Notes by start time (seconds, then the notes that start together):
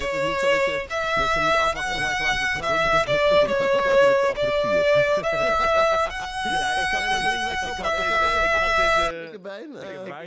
0.00 C#5
0.89 E5
1.75 F#5
2.62 E5
3.06 D5
3.47 C#5
4.36 D5
5.23 E5
6.09 F#5
7.83 E5